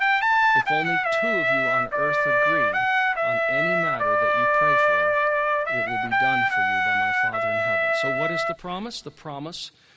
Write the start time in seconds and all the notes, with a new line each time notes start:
0.00 G5
0.21 A5
0.65 G5
0.84 F#5
1.04 E5
1.91 D5
2.73 F#5
3.16 E5
3.99 D5
5.66 E5
5.87 F#5
6.10 G5
6.50 F#5
7.32 E5